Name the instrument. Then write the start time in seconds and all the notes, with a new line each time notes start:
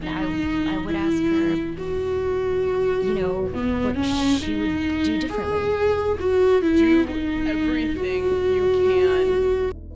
viola
0.02 D#4
0.87 E4
1.77 F#4
3.53 B3
3.95 C#4
4.41 D#4
5.29 G#4
6.19 F#4
6.62 E4
7.07 D#4
7.96 F#4